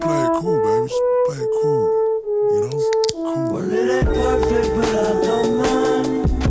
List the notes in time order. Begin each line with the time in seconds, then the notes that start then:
0.00 E4
0.43 A4
0.90 B4
1.37 A4
2.23 G#4
2.69 A4
3.13 E4
3.59 F#4
4.04 A4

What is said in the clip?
play it cool, baby. Just play it cool. You know? Cool. Well, it ain't perfect, but I don't mind